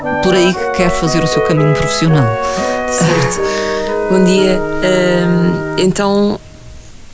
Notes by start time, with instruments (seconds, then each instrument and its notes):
0.00 tuba B3, trombone D4, horn D5, trumpet G5
0.32 trombone E4
0.52 tuba A#3, trombone F#4, horn C#5, trumpet F#5
0.78 trumpet E5
1.04 tuba B3, horn B4, trumpet D#5
1.31 tuba A3
1.56 tuba G#3, trombone G#4, trumpet E5
2.05 tuba A#3, trombone F#4, horn C#5, trumpet C#5
2.56 tuba B3, trumpet D#5
2.84 horn B4
3.07 tuba F3, trombone G#4, trumpet C#5
3.34 tuba G3, trombone D#4, horn A#4
3.85 tuba G#3, trumpet B4
4.10 horn G#4
4.33 tuba D#3, trumpet A#4
4.84 horn G4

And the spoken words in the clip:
por aí que quer fazer o seu caminho profissional. Certo. Bom dia. Uh, então